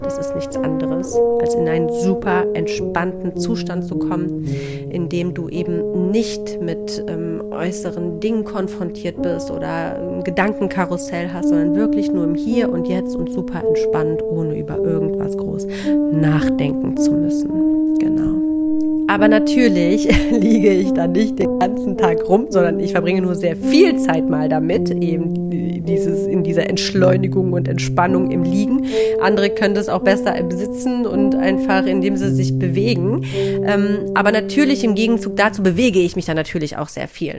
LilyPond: \new Staff \with { instrumentName = "tuba" } { \time 4/4 \tempo 4 = 54 cis'8 c'8 ais4 gis8 fis8 f8 dis8 | cis4 gis2.~ | gis16 cis'2 d'4 b8.~ | b16 a4 g4 d'8 c'8 d'8 dis'16~ |
dis'4~ dis'16 d'4. c'8 b8 a16~ | a16 g4 c'4 f4 g8.~ | g16 c4 c'8. a4 b4 | c'4 c4 g2 | }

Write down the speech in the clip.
Das ist nichts anderes, als in einen super entspannten Zustand zu kommen, in dem du eben nicht mit ähm, äußeren Dingen konfrontiert bist oder ein Gedankenkarussell hast, sondern wirklich nur im Hier und Jetzt und super entspannt, ohne über irgendwas groß nachdenken zu müssen. Genau. Aber natürlich liege ich da nicht den ganzen Tag rum, sondern ich verbringe nur sehr viel Zeit mal damit, eben dieses, in dieser Entschleunigung und Entspannung im Liegen. Andere können das auch besser im Sitzen und einfach, indem sie sich bewegen. Ähm, aber natürlich im Gegenzug dazu bewege ich mich dann natürlich auch sehr viel.